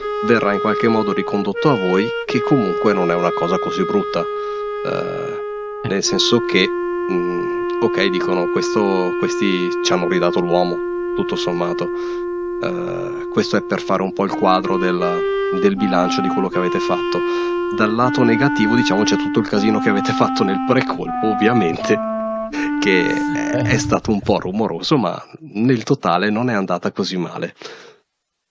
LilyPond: \new Staff \with { instrumentName = "clarinet" } { \time 4/4 \tempo 4 = 80 gis'2 ais'4 gis'4~ | gis'1 | f'1~ | f'1~ |
f'2. dis'8 f'8 | g'4 c'4 f'2 | d'2 c'2 | b4 a4 d'2 | }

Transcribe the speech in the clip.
verrà in qualche modo ricondotto a voi, che comunque non è una cosa così brutta. Eh, nel senso che, mh, ok, dicono, questo, questi ci hanno ridato l'uomo, tutto sommato. Eh, questo è per fare un po' il quadro del, del bilancio di quello che avete fatto. Dal lato negativo, diciamo, c'è tutto il casino che avete fatto nel precolpo, ovviamente, che è, è stato un po' rumoroso, ma nel totale non è andata così male.